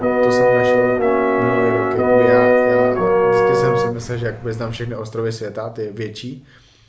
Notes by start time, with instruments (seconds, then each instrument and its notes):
0.00 tuba B3, trombone B3, horn F#4, trumpet D#5
0.98 tuba A#3, trombone C#4, trumpet E5
1.96 tuba B3, trombone B3, trumpet D#5
2.95 tuba F#3, trombone A#3, trumpet C#5